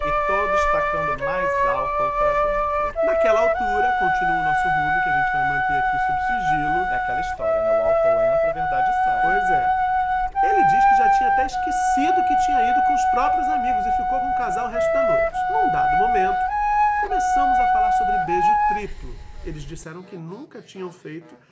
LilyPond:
\new Staff \with { instrumentName = "flute" } { \time 4/4 \tempo 4 = 102 d''2 cis''4 d''4~ | d''4 e''4 fis''2~ | fis''1~ | fis''8 e''2 fis''4.~ |
fis''4. g''2 fis''8~ | fis''1~ | fis''4 e''4 fis''2 | gis''4 fis''2 gis''4 | }